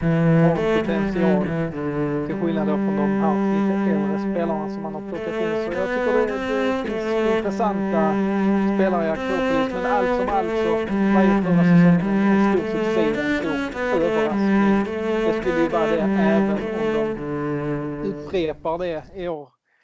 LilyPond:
\new Staff \with { instrumentName = "cello" } { \time 4/4 \tempo 4 = 105 e4 a8 g8 fis8 e8 d4 | g1~ | g4 a4 b4 c'4 | a4 g2. |
c'4 b4 a4 g4 | f4 g4 a4 d'8 cis'8 | b8 a8 g4 a4 b8 a8 | g4 a4 d2 | }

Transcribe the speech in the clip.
har en potential. Till skillnad från de här lite äldre spelarna som man har plockat in. Så jag tycker det, det finns intressanta spelare i Akropolis. Men allt som allt så var ju förra säsongen en, en stor succé, en stor överraskning. Det skulle ju vara det även om de upprepar det i år.